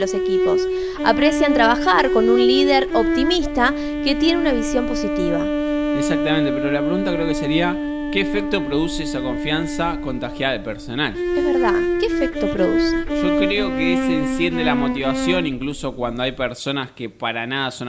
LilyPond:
\new Staff \with { instrumentName = "viola" } { \time 4/4 \tempo 4 = 124 fis'2 d'2 | fis'2 e'4 d'4~ | d'1~ | d'1~ |
d'1~ | d'2. f'4~ | f'4 e'8 d'8 e'4 d'4 | c'2 b4 c'4 | }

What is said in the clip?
los equipos. Aprecian trabajar con un líder optimista que tiene una visión positiva. Exactamente, pero la pregunta creo que sería, ¿qué efecto produce esa confianza contagiada del personal? Es verdad. ¿Qué efecto produce? Yo creo que se enciende la motivación incluso cuando hay personas que para nada son